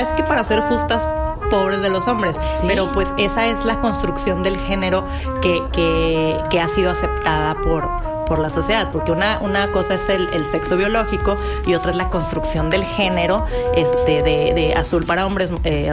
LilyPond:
\new Staff \with { instrumentName = "trombone" } { \time 4/4 \tempo 4 = 129 dis'4 d'4 dis'4 gis'4 | f'4 dis'4 cis'2~ | cis'2.~ cis'16 c'8.~ | c'16 cis'4 dis'4 gis'4.~ gis'16~ |
gis'16 g'8 f'8 dis'4 cis'4 dis'8.~ | dis'16 gis'2.~ gis'8.~ | gis'4 fis'4 e'8 dis'8 e'4 | dis'4 b2. | }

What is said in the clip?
es que para ser justas pobres de los hombres. Pero pues esa es la construcción del género que, que, que ha sido aceptada por, por la sociedad, porque una, una cosa es el, sexo biológico y otra es la construcción del género, este, de, azul para hombres, eh,